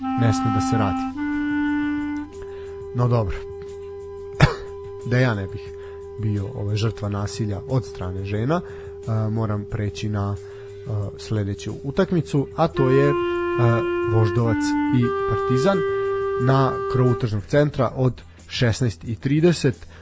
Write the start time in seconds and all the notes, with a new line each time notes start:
0.00 C4
1.13 D4
2.25 G4
12.74 F4
14.43 D4
14.99 G4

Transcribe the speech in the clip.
ne sme da se radi. No dobro. da ja ne bih bio ovaj žrtva nasilja od strane žena, moram preći na sledeću utakmicu, a to je Voždovac i Partizan na krovu tržnog centra od 16.30.